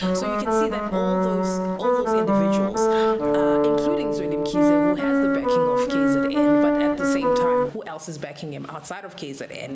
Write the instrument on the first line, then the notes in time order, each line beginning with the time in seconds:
bassoon
0.01 F#3
0.21 G#3
0.44 A3
0.70 G#3
0.90 F#3
1.80 B3
2.04 A3
2.25 G3
2.72 A3
3.17 D3
4.52 D4
4.96 C#4
5.42 B3
5.86 C#4
6.33 D4
6.97 C#4
7.20 B3